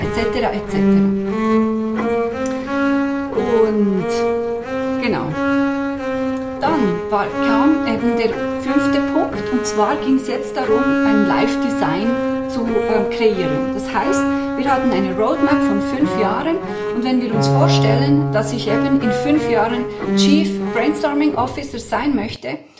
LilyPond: \new Staff \with { instrumentName = "double bass" } { \time 4/4 \tempo 4 = 90 gis4 g4 a4 ais8 c'8 | cis'4 gis4 ais4 c'4 | cis'4 c'4 gis4 cis'4 | ais8 c'8 cis'4 gis2 |
cis'2 c'4 ais4 | c'4 cis'4 c'4 cis'4 | fis4 gis4 cis2 | cis'8 b8 ais8 gis8 g4 gis4 | }